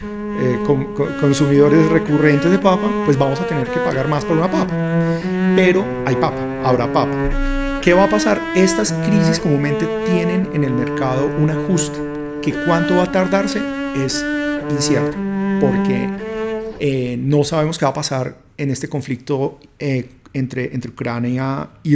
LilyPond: \new Staff \with { instrumentName = "cello" } { \time 4/4 \tempo 4 = 115 gis2 cis'4 gis4 | cis'4 gis4 ais4 b8 ais8 | gis8 fis8 e4 fis4 b,4 | c4 cis4 cis'4 dis'4 |
e'4 e4 a2 | d1 | d'4 cis'2 d'4 | d4 g2 a4 | }